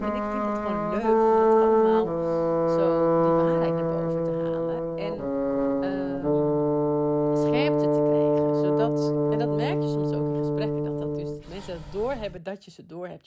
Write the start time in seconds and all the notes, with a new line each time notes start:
0.00 G#3
1.01 A3
2.04 E3
5.17 C#3
6.20 D3